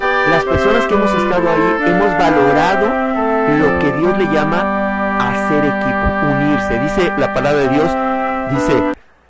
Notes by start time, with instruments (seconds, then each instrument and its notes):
0.00 bassoon B3, clarinet G4, oboe D5, flute G5
0.45 bassoon C4, oboe C5, flute E5
0.89 bassoon G3, oboe B4, flute D5
1.12 clarinet F4
1.33 bassoon A3, clarinet E4, oboe A4, flute C5
1.78 bassoon D4, clarinet D4, flute F5
2.24 bassoon B3, oboe G4
2.66 clarinet C4, bassoon C4, flute E5
3.14 bassoon A3, oboe A4
3.57 bassoon F3, flute D5
4.01 bassoon G3, clarinet B3, oboe G4
7.59 bassoon C4, clarinet C4, flute E5
8.51 bassoon B3, clarinet D4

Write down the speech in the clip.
Las personas que hemos estado ahí hemos valorado lo que Dios le llama hacer equipo, unirse. Dice la palabra de Dios, dice,